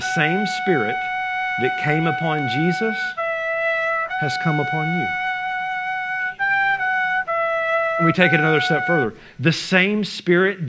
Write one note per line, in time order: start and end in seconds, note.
0.00 3.16 F#5
3.16 4.07 E5
4.09 6.36 F#5
6.38 6.78 G5
6.78 7.24 F#5
7.26 8.17 E5
8.19 9.10 F#5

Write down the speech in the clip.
same Spirit that came upon Jesus has come upon you. And we take it another step further. The same Spirit